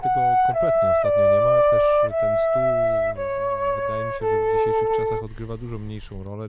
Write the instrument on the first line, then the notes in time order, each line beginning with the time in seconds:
flute
0.00 F#5
0.53 E5
1.03 D5
2.09 E5
3.15 C#5
4.20 A4